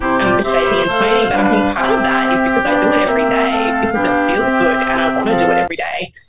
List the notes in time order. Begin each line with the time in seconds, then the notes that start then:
0.00 C3 E4 G4 C5
0.19 F4 D5
0.43 C4 G4 C5 E5
0.64 B3
0.87 A3 A4 F5
1.31 G3 D4 B4
1.74 C3 C4 G4 E5
2.21 C4
2.62 B3 D4 D5
3.06 A#3 C4 E5
3.50 A3 A4 F5
3.93 B3 D4 G4
4.36 C4 E5
4.81 C3
5.24 F3 A4 F5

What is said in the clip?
and for shaping and toning. But I think part of that is because I do it every day because it feels good and I want to do it every day.